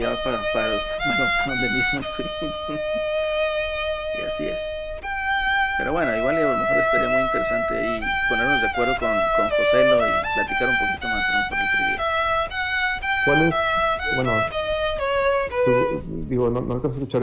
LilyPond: \new Staff \with { instrumentName = "violin" } { \time 4/4 \tempo 4 = 120 dis''2 f''4 fis''4 | dis''1~ | dis''2 g''2 | e''1 |
g''4. f''8 e''4 d''4 | e''8 a''8 g''4 fis''4 g''4 | e''4 fis''4 g''4 e''4 | fis''8 e''8 dis''4 cis''4 b'4 | }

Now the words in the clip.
ya va para, para, para, para donde mismo el Switch. y así es. Pero bueno, igual a lo mejor estaría muy interesante ahí ponernos de acuerdo con, con Joselo y platicar un poquito más a lo mejor del 3DS. ¿Cuál es, bueno, tú, digo, no, no te has escuchado